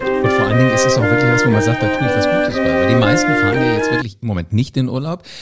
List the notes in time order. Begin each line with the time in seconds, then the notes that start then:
0.00 C4 D#4 G4 C5
0.22 F4 D5
0.49 G4 C5 D#5
0.97 D4 F4 A#4 F5
1.52 D#4 G5
1.78 C5
2.00 B3 D4 D5
2.51 C4 G4 C5 D#5
3.01 D4 F4 F5
3.26 A#4
3.54 D#4 G5
3.77 F4 G#5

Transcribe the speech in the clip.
Und vor allen Dingen, es ist auch wirklich was, wo man sagt, da tue ich was Gutes bei. Weil die meisten fahren ja jetzt wirklich im Moment nicht in Urlaub,